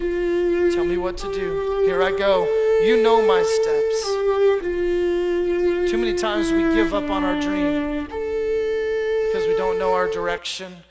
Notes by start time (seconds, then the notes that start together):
0.00 F4
1.19 G4
2.31 A4
4.02 G4
4.61 F4
6.34 E4
6.92 D4
8.10 A4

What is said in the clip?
Tell me what to do. Here I go. You know my steps. Too many times we give up on our dream because we don't know our direction.